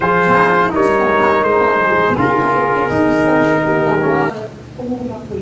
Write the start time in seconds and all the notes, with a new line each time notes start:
0.00 F3 F4 G#4 C5
0.70 G3 D#4 A#4 C#5
1.42 G#3 C5
1.80 G#4
2.17 C#3 F4 A#4
2.89 D#3 D#4
3.64 G4
4.01 C#4